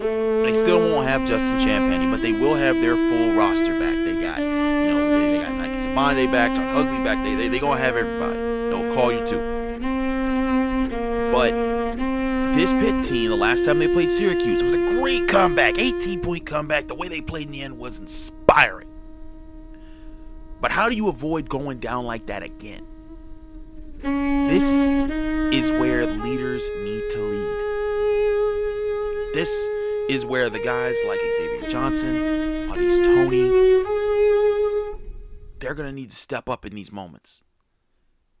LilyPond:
\new Staff \with { instrumentName = "viola" } { \time 4/4 \tempo 4 = 55 a4 c'4 e'2 | d'4 c'2 ais4~ | ais4 c'4 ais4 c'4 | f'2. dis'4~ |
dis'1~ | dis'2 cis'4 dis'4 | gis'1 | ais'4 dis'4 f'8 fis'8 gis'4 | }